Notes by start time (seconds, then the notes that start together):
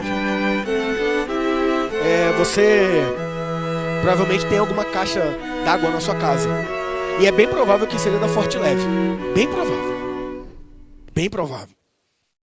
0.00 G3 D4 B4 G5
0.64 A3 C4 A4 F#5
0.97 B3 D4
1.26 C4 E4 G4 E5
1.88 A3 A4 C5 F#5
2.21 G4
2.50 B3 F#4 B4 D#5
3.15 E3 G#4 E5
4.77 E4
5.39 B3 D#4 F#5
6.00 E3 G#4 E5
6.62 F#4 C#5
6.68 A#3
7.27 B3 B4 D#5
7.90 E3 G#4 C#5
8.54 F#3 F#4 A#4
8.84 E4
9.17 B2 D4 F#4 B4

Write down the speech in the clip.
a gente. É, você provavelmente tem alguma caixa d'água na sua casa. E é bem provável que seja da Forte Leve. Bem provável. Bem provável.